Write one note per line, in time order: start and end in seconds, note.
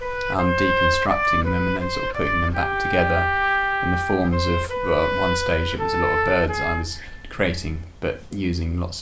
0.00 0.36 B4
0.37 1.09 C5
1.09 1.44 D5
1.44 1.79 B4
1.79 2.14 C5
2.14 2.50 D5
2.53 4.31 G4
4.31 4.67 C5
4.69 5.77 B4
5.78 6.48 A4
6.48 6.84 G#4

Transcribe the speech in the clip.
um, deconstructing them and then sort of putting them back together in the forms of. Well, one stage it was a lot of birds I was creating, but using lots